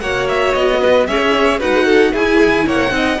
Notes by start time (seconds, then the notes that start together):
0.00 A#3 F#4 C#5 F#5
0.28 E5
0.54 B3 D#5
0.80 B4
1.06 C#4 G#4 C#5 E5
1.59 D#4 F#4 B4 F#5
1.85 A4
2.12 E4 G#4 G#5
2.66 A#3 C#5 F#5
2.89 C4 D#4 D#5